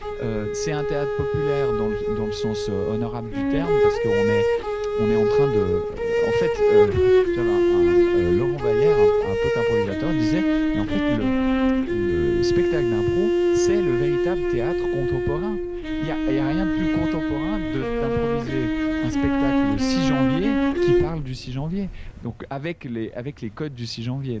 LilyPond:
\new Staff \with { instrumentName = "viola" } { \time 4/4 \tempo 4 = 91 gis'1~ | gis'4 cis'8 gis'8 ais'4 gis'4~ | gis'4 ais'4 gis'8 fis'8 f'4~ | f'4 gis'4 ais'4 dis'4~ |
dis'8 d'8 c'4 f'2~ | f'1 | dis'2. ais4 | dis'4 cis'4 c'4 cis'8 f'8 | }